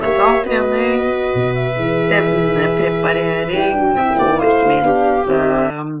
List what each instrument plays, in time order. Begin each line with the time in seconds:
0.00 tuba A#3, horn G4, viola C#5, flute E5
0.43 tuba B3, horn F#4, viola B4, flute D#5
1.34 tuba B2
1.54 flute E5
1.75 tuba E3, horn G#4
3.51 tuba E4, horn G4, flute G5
3.72 tuba D4, horn F#4
3.94 tuba C4, horn E4, viola E5
4.17 tuba B3, viola D5
4.37 tuba A3, viola C5, flute F5
4.80 tuba B3, horn D4, viola G4
5.27 horn C4, tuba C4, flute E5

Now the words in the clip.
mentaltrening, stevnepreparering og ikke minst uh,